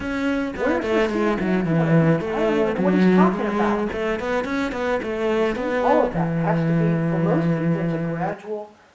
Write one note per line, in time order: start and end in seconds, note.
0.00 0.54 C#4
0.56 0.82 B3
0.82 1.09 A3
1.09 1.37 G#3
1.40 1.64 F#3
1.64 2.20 E3
2.20 2.76 A3
2.77 3.32 F#3
3.32 3.87 G#3
3.92 4.19 A3
4.19 4.44 B3
4.44 4.72 C#4
4.72 4.99 B3
5.02 5.55 A3
5.55 6.11 B3
6.13 8.33 E3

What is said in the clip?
Where's the seeing anyway? Who, I don't even know what he's talking about. You see, all of that has to be, for most people, it's a gradual